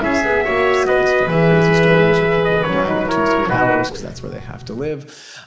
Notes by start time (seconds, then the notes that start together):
0.00 C#4 E4 G#4 E5
0.24 B3 G#4
0.44 A#3 F#4 C#5
0.86 B3 B4 D#5
1.27 E3 G#4 E5
2.44 D#5
2.63 F#3 C#4 C#5
2.85 D#4 B4
3.06 E4 A#4 C#5
3.48 B2 D#4 F#4 B4